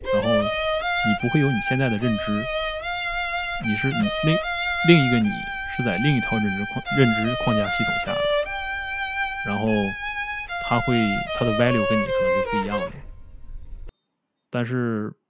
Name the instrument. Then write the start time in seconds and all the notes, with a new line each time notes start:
violin
0.04 C5
0.23 D5
0.41 D#5
0.81 F5
1.19 G5
2.01 D#5
2.82 F5
3.63 G5
3.91 F5
4.02 D#5
4.42 F5
5.23 G5
6.85 F5
7.24 D#5
7.64 F5
8.06 D5
8.45 G5
9.66 G#5
10.48 F5
11.26 D#5
11.66 C#5
12.07 C5
12.45 A#4
12.70 C5
12.79 C#5